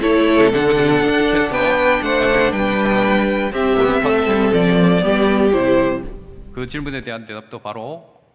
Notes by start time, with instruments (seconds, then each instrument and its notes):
0.00 cello A3, viola E4, violin A4 C#5
0.51 cello D3, viola D4, violin F#5
1.02 cello D4
1.50 cello B3, violin B4 G5
2.02 cello A3, violin C5 F#5
2.51 cello G3, violin B4 G5
3.51 viola C4, cello C4, violin G4 E5
3.77 cello B3
4.02 cello A3, violin A4
4.26 cello G3
4.53 cello F3, violin D5
5.00 cello G3, viola B3, violin G4
5.52 cello C3, viola E4, violin C5